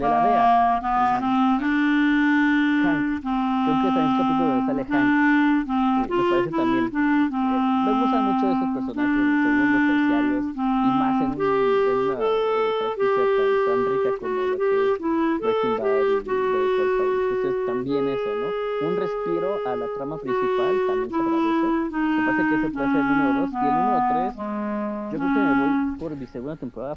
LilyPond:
\new Staff \with { instrumentName = "clarinet" } { \time 4/4 \tempo 4 = 74 ais4 b8 c'8 d'2 | c'2 d'4 c'8 f'8 | e'8 d'8 c'2 d'4~ | d'4 c'4 g'4 a'4 |
g'4. fis'8 g'8 e'8 a'8 g'8 | fis'2 gis'2~ | gis'4 fis'4 e'4 dis'4 | cis'4 b4 gis4 cis'4 | }